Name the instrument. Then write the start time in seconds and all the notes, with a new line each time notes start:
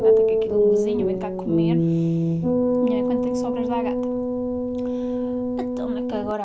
tuba
0.00 A3
0.49 G#3
0.98 F#3
1.46 E3
2.42 B3